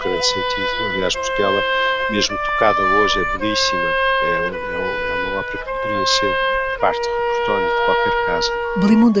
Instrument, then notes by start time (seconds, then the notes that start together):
oboe
0.00 B4
1.13 C5
2.28 D5
3.40 C5
4.51 B4
5.66 C5
6.79 A#4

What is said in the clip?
grande sentido, aliás, porque ela, mesmo tocada hoje, é belíssima. É, é, é uma ópera que poderia ser parte do repertório de qualquer casa. Belimunda